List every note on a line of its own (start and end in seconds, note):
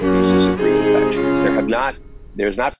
0.00 0.57 F#2
0.00 0.57 A#3
0.00 0.57 C#4
0.00 0.57 F#4
0.57 1.15 C3
0.57 1.74 G#3
0.57 1.13 D#4
0.57 1.13 G#4
1.13 1.72 C#3
1.13 1.70 C#4
1.13 1.72 F4